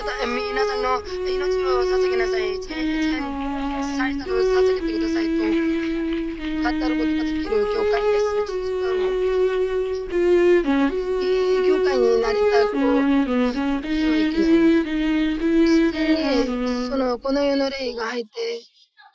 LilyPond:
\new Staff \with { instrumentName = "viola" } { \time 4/4 \tempo 4 = 113 gis'2 fis'2~ | fis'4 dis'4 cis'2 | fis'4 e'2. | dis'2 gis'2 |
fis'2. f'4 | cis'8 fis'2~ fis'8 gis'4 | cis'4 b8 cis'8 dis'4 e'4 | dis'4 e'4 dis'8 cis'8 b4 | }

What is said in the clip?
皆さんの命を捧げなさい、財産を捧げてくださいと語ることができる教会です。十字架をいい教会になりたくてはいけない。自然にそのこの世の霊が入って